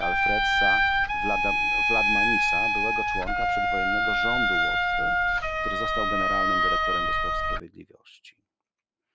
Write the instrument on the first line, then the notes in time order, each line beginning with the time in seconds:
oboe
0.00 G5
1.08 G#5
3.26 F5
5.41 D#5